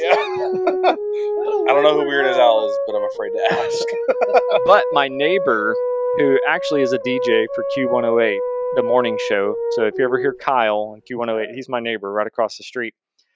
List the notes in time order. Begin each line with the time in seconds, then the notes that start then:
0.00 G#4
0.24 F#4
0.92 G#4
2.18 C#5
2.89 C5
3.15 A#4
4.10 B4
5.07 C#5
5.55 B4
6.52 C#5
7.01 B4
7.46 C#5
8.19 B4
9.42 A#4
9.90 F#4